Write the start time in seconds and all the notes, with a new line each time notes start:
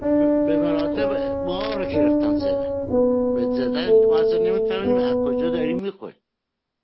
0.00 D4
0.95 C#4
1.93 D4
2.39 C#4
2.90 B3
3.85 A3
4.84 B3